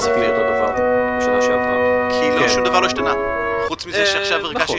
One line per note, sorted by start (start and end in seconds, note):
0.00 0.74 A#3
0.00 2.96 F#4
0.00 0.73 C#5
0.00 0.73 E5
0.73 2.97 B3
0.73 2.93 B4
0.73 2.96 D#5
2.93 3.68 C#4
2.93 3.68 E4
2.93 3.30 G#4
2.93 3.68 C#5
3.34 3.68 A#4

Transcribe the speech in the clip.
את אותו דבר בשנה שעברה. כי לא, כן. שום דבר לא השתנה. חוץ מזה אה, שעכשיו הרגשתי נכון.